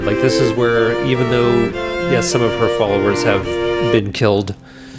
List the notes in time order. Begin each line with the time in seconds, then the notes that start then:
0.00 C4 E4 G4 C5
0.27 A4
0.56 A#3 F4 A#4 D5
1.13 A3 G4 E5
1.41 G3
1.69 A3 F4 C5 F5
2.00 F3
2.28 A#3 A#4 D5
2.85 A#2 D4 F4 A#4
3.43 A#3 F4 A#4 D5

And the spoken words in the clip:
Like this is where even though yes, some of her followers have been killed,